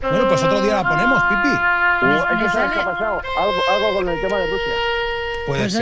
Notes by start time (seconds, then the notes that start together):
0.02 C4
0.81 F4
3.22 C5
4.06 A#4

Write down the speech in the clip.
bueno, pues otro día la ponemos, Pipi. Uh, me ¿Eso sabes sale- qué ha pasado? Algo, algo con el tema de Rusia. Puede pues ser.